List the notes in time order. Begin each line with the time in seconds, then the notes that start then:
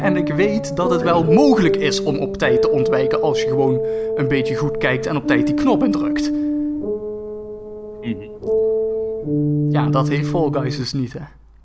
0.00 D4
0.40 C#4
0.83 B3
1.25 A3
1.62 G3
2.43 A3
5.23 D4
6.81 G#3
8.44 A3
9.23 D3